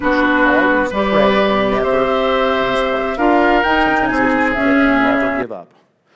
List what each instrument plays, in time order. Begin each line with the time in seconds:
0.00 bassoon B3, clarinet D4, oboe F#4, flute B4
0.90 bassoon G3, clarinet G4, oboe B4, flute D5
1.82 bassoon C4, oboe C5, flute E5
3.17 bassoon D4, clarinet F4, oboe A#4, flute F5
3.62 bassoon D#4, clarinet D#4, flute G5
4.06 bassoon C4, oboe G#4, flute G#5
4.53 bassoon C#4, clarinet C#4, flute E5
5.00 bassoon C#3